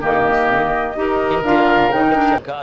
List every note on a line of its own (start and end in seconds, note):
0.00 0.95 D#3
0.00 0.95 A#3
0.00 0.96 G4
0.00 1.44 D#5
0.95 1.43 D#4
0.95 1.43 G4
0.95 2.38 A#4
1.43 1.90 D4
1.43 1.92 F4
1.43 1.91 F5
1.91 2.13 D#4
1.91 2.38 D#4
1.91 2.38 G5
2.13 2.37 D4